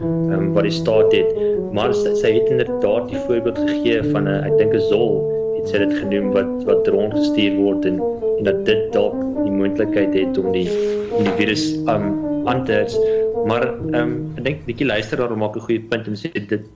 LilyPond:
\new Staff \with { instrumentName = "tuba" } { \time 4/4 \tempo 4 = 135 e2 a4 gis8 fis8 | gis4 a4 b4 cis'4 | d'4 d4 a2~ | a4 d'8 cis'8 b4 a4 |
d'2 ais8 a8 g8 a8 | ais8 c'8 d'4 dis'8 d'8 c'8 ais8 | gis4 ais4 dis4 dis'8 d'8 | c'8 ais8 a4 ais4 dis4 | }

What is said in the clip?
ehm um, wat die staat het. Maar sy, sy het inderdaad die voorbeeld gegee van 'n ek dink 'n zol het sy dit genoem wat wat rondgestuur word en en dat dit dalk die moontlikheid het om die die virus um aan te hits. Maar ehm um, ek dink bietjie luister daar maak 'n goeie punt om sê dit